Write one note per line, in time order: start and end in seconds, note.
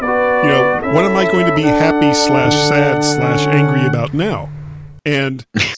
0.00 0.79 B3
0.00 0.82 F#4
0.00 0.78 B4
0.00 0.80 D5
0.78 1.61 C#4
0.78 1.60 E4
0.78 3.94 A4
0.78 1.61 E5
1.60 3.17 D4
1.60 2.40 D4
1.60 3.99 F#5
2.41 3.99 D3
3.17 3.96 C#4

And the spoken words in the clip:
You know, what am I going to be happy slash sad slash angry about now? And